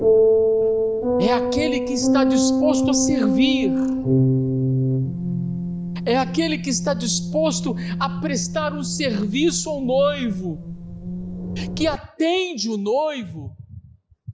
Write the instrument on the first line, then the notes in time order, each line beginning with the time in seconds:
tuba
0.00 A3
1.02 B3
2.01 C4
4.04 C3
5.04 F3